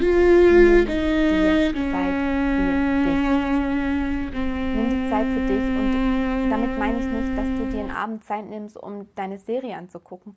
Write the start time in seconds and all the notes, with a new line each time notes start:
0.00 F4
0.87 D#4
1.74 C#4
4.32 C4